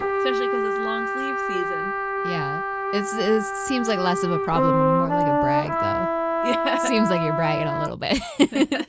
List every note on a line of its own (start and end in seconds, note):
0.00 4.51 G4
4.53 5.08 C4
5.08 5.64 D4
5.65 7.90 E4